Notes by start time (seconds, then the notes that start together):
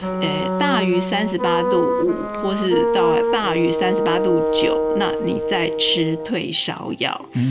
0.01 F#3
1.37 B3
2.06 G#3
2.69 A#3
3.43 D#3